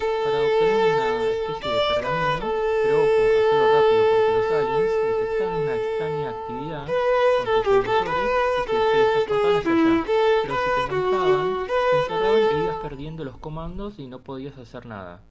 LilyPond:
\new Staff \with { instrumentName = "violin" } { \time 4/4 \tempo 4 = 149 a'1 | d''4 b'4 a'2~ | a'1~ | a'1~ |
a'4 b'4. a'8 g'8 a'8 | b'4. a'4. gis'4 | e'4 a'4 b'4 fis'4~ | fis'4 b'4 a'2 | }